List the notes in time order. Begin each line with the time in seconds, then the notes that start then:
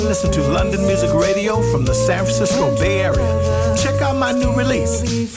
0.00 C#5
0.75 D5
1.44 A#4
1.84 C5
2.17 C#5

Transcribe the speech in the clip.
listen to London Music Radio from the San Francisco Bay Area. Check out my new release,